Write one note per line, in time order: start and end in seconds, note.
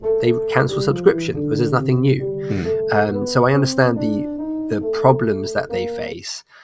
0.01 0.67 A3
0.68 0.88 G3
0.88 1.08 F3
1.08 1.30 E3
1.34 1.77 D3
1.77 2.19 C3
2.19 2.63 G3
2.63 3.07 A3
3.09 3.52 B3
3.52 3.95 C4
3.96 4.37 D4
4.37 4.81 D#4
4.81 5.68 A3
5.69 6.13 A#3